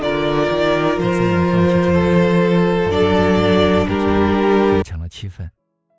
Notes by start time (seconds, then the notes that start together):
0.00 D3 F4 A#4 D5
0.50 D#3
0.97 F3 C5
1.93 A4
2.89 F#3 D4 D5
3.88 G3 G4 A#4